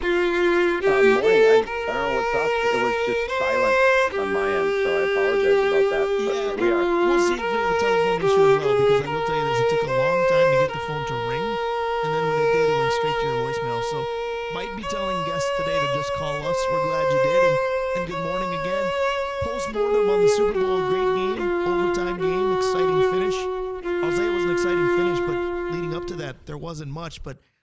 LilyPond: \new Staff \with { instrumentName = "violin" } { \time 4/4 \tempo 4 = 73 f'4 g'8 a'8 ais'2 | c''4 g'2. | f'4 ais'4 g'8 gis'8 ais'4 | c''4 ais'2.~ |
ais'2 cis''2 | c''2 cis''2 | gis'4 fis'4 f'4 fis'4~ | fis'4 f'2. | }